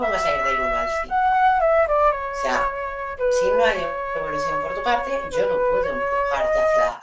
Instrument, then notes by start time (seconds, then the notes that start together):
flute
0.01 E5
1.08 F#5
1.60 E5
1.87 D5
2.11 C#5
3.18 B4
3.73 C#5
5.32 B4
5.83 C#5
6.36 D#5